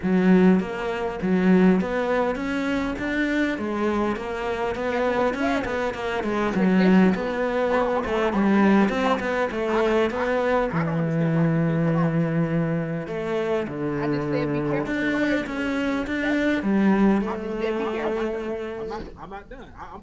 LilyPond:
\new Staff \with { instrumentName = "cello" } { \time 4/4 \tempo 4 = 101 fis4 ais4 fis4 b4 | cis'4 d'4 gis4 ais4 | b4 cis'8 b8 ais8 gis8 fis4 | b4. a8 g4 c'8 b8 |
a4 b4 e2~ | e2 a4 d4~ | d4 d'4 cis'4 d'4 | g4 a2. | }